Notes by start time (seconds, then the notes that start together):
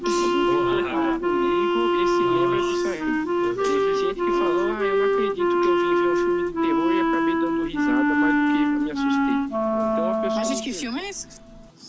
0.00 F4
0.89 E4
1.19 F4
2.96 D#4
3.24 F4
3.55 G4
4.16 F4
4.77 G4
5.35 F4
6.52 E4
7.71 D4
8.90 C#4
9.48 A3